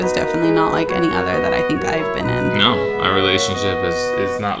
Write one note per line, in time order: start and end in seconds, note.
0.00 0.23 B3
0.00 0.87 D#4
0.00 0.42 F#4
0.00 0.88 B4
0.23 0.42 A#3
0.42 0.86 G#3
0.42 0.67 G#4
0.67 1.10 B4
0.86 1.30 F#3
0.86 1.99 F#4
0.86 1.32 C#5
1.10 1.32 A#4
1.30 1.74 B3
1.30 1.78 B4
1.30 1.76 D#5
1.76 2.23 F#3
1.76 2.23 A#4
1.76 2.20 C#5
1.99 2.19 E4
2.19 2.67 B2
2.19 2.64 D#4
2.19 2.67 F#4
2.19 2.64 B4
2.64 3.11 G#3
2.64 2.87 C#4
2.64 3.12 B4
2.64 3.52 E5
2.87 3.08 B3
3.08 3.53 A#3
3.08 4.42 F#4
3.08 3.57 C#5
3.53 4.42 B3
3.53 4.44 B4
3.53 4.42 D#5